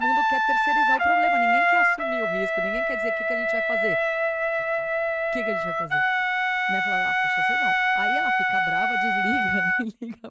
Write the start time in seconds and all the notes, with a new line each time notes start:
0.00 A5
0.99 F5
1.99 E5
5.90 F#5